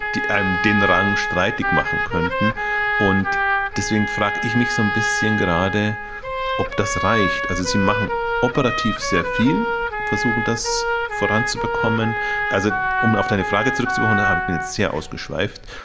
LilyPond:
\new Staff \with { instrumentName = "oboe" } { \time 4/4 \tempo 4 = 130 gis'2.~ gis'8 g'8 | gis'8 ais'8 c''8 gis'4. g'4 | gis'1~ | gis'4. c''4 cis''4.~ |
cis''8 b'4 ais'4 dis''4 cis''8 | b'8 ais'4 gis'4. ais'4 | gis'4 ais'4 gis'4. fis'8~ | fis'4 gis'4 fis'2 | }